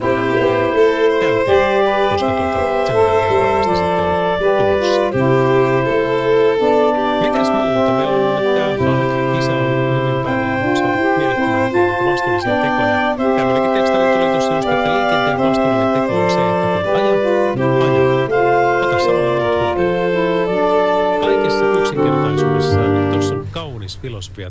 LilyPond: <<
  \new Staff \with { instrumentName = "clarinet" } { \time 4/4 \tempo 4 = 82 c''2 d''4 e''4~ | e''4 d''2 c''4~ | c''4 d''4 e''4 d''4 | c''2 g''2 |
a''4 g''4 e''2 | f''4 e''4 d''2 | c''4 f''4 d''4 c''4 | d''4 ais'4 a'8 g'4. | }
  \new Staff \with { instrumentName = "violin" } { \time 4/4 g'4 a'8 c''4 b'8 c''4~ | c''2 b'4 g'4 | a'4. g'2~ g'8~ | g'2 c''2~ |
c''4 d''4 c''2 | d''4 c''2 b'4 | g'4 c''4. ais'8 a'4~ | a'4. g'8 fis'4 d'4 | }
  \new Staff \with { instrumentName = "saxophone" } { \time 4/4 e'2 g'2 | a'2 g'8 f'8 e'4~ | e'4 d'4. c'4 b8 | e'2~ e'8 f'8 g'8 e'8 |
f'4 d'4 g'2~ | g'2 a'4 g'8 f'8 | e'4 f'2~ f'8 e'8 | d'2 c'8 ais4. | }
  \new Staff \with { instrumentName = "tuba" } { \time 4/4 c'8 b8 a4 g4 c'8 b8 | a8 g8 f4 g4 c4 | a4 b4 c'4 g4 | c2 c'8 d'8 e'8 c'8 |
f'4 b4 c'2 | b4 c'4 f4 g4 | c4 a4 ais4 f4 | fis4 g4 d4 g,4 | }
>>